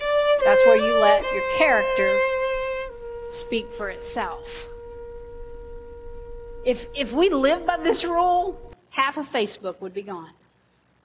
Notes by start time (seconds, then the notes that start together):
0.00 D5
0.40 C5
0.78 D5
1.22 C5
2.89 A#4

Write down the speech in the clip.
That's where you let your character speak for itself. If, if we live by this rule, half of Facebook would be gone.